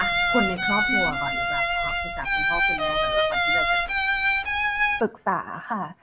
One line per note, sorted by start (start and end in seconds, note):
0.00 0.56 F5
0.57 1.12 F#5
1.12 2.23 F5
2.24 2.78 G5
2.78 3.32 D#5
3.32 3.87 F5
3.88 4.43 G5
4.45 5.00 G#5